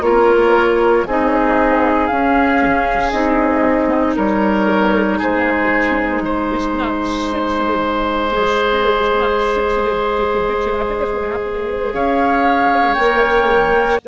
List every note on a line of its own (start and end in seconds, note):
0.00 1.03 A#3
0.00 1.05 F4
0.00 1.06 A#4
0.00 1.06 C#5
1.06 2.10 C4
1.06 2.11 D#4
1.06 4.16 G#4
1.06 2.06 D#5
2.06 3.12 C#4
2.06 3.11 C#4
2.06 3.10 F5
3.11 4.16 C4
3.11 8.28 D#4
3.11 4.14 D#5
4.16 5.20 G3
4.16 5.18 A#4
4.16 5.20 C#5
5.18 11.92 G#3
5.18 6.22 G#4
5.18 6.24 C5
6.24 11.94 C5
6.24 11.93 D#5
8.31 12.97 G#4
11.92 12.96 C#4
11.92 13.99 C#5
11.92 12.94 F5
12.94 13.99 A#3
12.94 13.99 A#4
12.94 13.97 G5